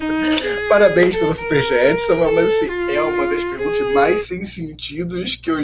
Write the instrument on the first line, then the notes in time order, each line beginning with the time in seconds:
violin
0.00 D#4
0.42 G#4
1.12 A4
1.37 A#4
2.24 A4
2.67 F4
3.58 G#4